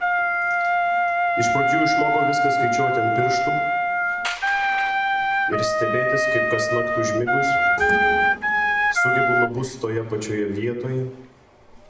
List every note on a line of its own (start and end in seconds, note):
0.00 4.41 F5
4.41 5.51 G5
5.51 7.23 D#5
7.26 7.79 F5
7.79 8.36 G5
8.41 8.95 G#5
8.95 9.52 F5